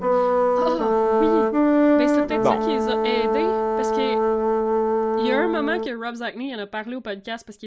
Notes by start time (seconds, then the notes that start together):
0.00 B3
0.78 A3
1.51 D4
2.29 A3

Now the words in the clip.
Ah, oui! Ben, c'est peut-être Bon. ça qui les a aidés, parce que il y a un moment que Rob Zachney en a parlé au podcast parce qu'il